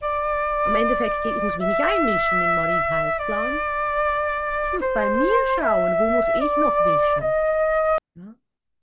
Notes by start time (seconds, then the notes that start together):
0.01 D5
1.59 E5
3.19 D5
4.80 C5
5.60 E5
6.40 D5
7.20 D#5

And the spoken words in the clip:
Am Endeffekt, ich muss mich nicht einmischen in Maries Heilsplan. Ich muss bei mir schauen, wo muss ich noch wischen. Ja?